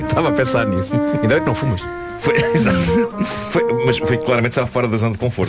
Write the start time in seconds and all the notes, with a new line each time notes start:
0.00 D#4
0.23 D4
0.42 C4
0.89 D4
1.33 D#4
1.79 F4
2.22 A#3
2.63 C4
2.86 A#3
3.11 G#3
3.53 A#3
3.98 D#3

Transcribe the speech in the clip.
Estava a pensar nisso. Ainda bem que não fumas. Foi, exato. Foi- mas foi claramente só fora da zona de conforto.